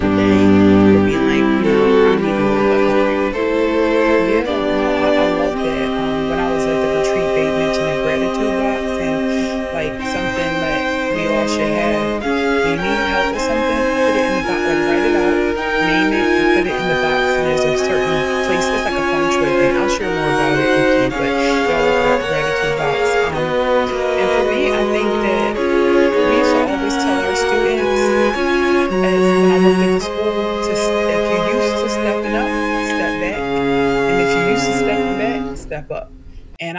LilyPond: <<
  \new Staff \with { instrumentName = "violin" } { \time 4/4 \tempo 4 = 54 g'4. a'8 b'4 c''4 | d''4 dis''2.~ | dis''4 g''4 dis''4 f''8 g''8 | gis''2 g''8 gis''8 g''8. dis''16 |
gis''2 fis''4 f''4 | fis''8 f''8 dis''2 cis''4 | fis''4 gis''4 ais''4 dis''4~ | dis''4 gis''4 f''2 | }
  \new Staff \with { instrumentName = "violin" } { \time 4/4 d'4 e'8 fis'8 g'4 a'4 | g'1~ | g'4 c''2 gis'8 ais'8 | c''4 ais'2 dis''4~ |
dis''4 cis''8 c''16 b'16 ais'8 c''8 cis''4~ | cis''4 b'4. ais'8 gis'4 | ais'4 b'8 cis''4. c''4~ | c''2 gis'2 | }
  \new Staff \with { instrumentName = "viola" } { \time 4/4 b4 c'4 d'4 e'4 | d'4 c'2.~ | c'4 dis'2 cis'4 | dis'4 f'4 dis'8 f'8 fis'4~ |
fis'4 f'4 fis'4 gis'4 | ais'8 gis'8 fis'2 f'8 dis'8 | cis'8 fis'4 f'8 fis'4 gis'4~ | gis'4 dis'4 cis'4 c'4 | }
  \new Staff \with { instrumentName = "cello" } { \time 4/4 g,4 g2 a4 | b4 c'2.~ | c'2 gis4 cis'4 | c'4 d'4 dis'4 b4 |
c'4 cis'4 dis'4 cis'8 b8 | ais4 b8 ais8 gis4 cis'8 b8 | ais4 gis8 cis'8 fis4 gis4~ | gis2 cis2 | }
>>